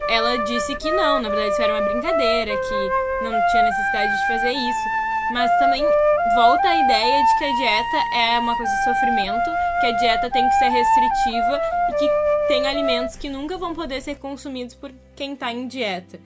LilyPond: \new Staff \with { instrumentName = "flute" } { \time 4/4 \tempo 4 = 146 d''2 dis''4 d''4~ | d''4 e''4 c''2 | f''4 g''2 a''4~ | a''4 f''4 d''4 f''4 |
g''4 a''4 ais''2~ | ais''4 g''4. f''4.~ | f''4 g''4 a''4 g''8 f''8 | e''8 f''8 d''2 e''4 | }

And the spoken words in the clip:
ela disse que não, na verdade isso era uma brincadeira, que não tinha necessidade de fazer isso. Mas também volta a ideia de que a dieta é uma coisa de sofrimento, que a dieta tem que ser restritiva e que tem alimentos que nunca vão poder ser consumidos por quem tá em dieta.